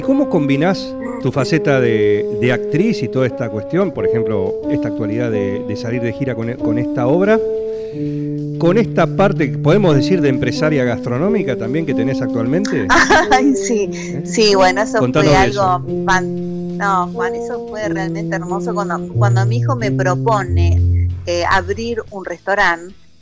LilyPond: \new Staff \with { instrumentName = "tuba" } { \time 4/4 \tempo 4 = 91 c'2 gis2~ | gis4 cis'4 a4 d'4 | b4 cis'4 d'4 a4 | d2. d'4 |
b4 g4 c'2 | gis8 g8 f4 c'4 c4 | f2 ais4 e4 | f4 ais,4 c4 f,4 | }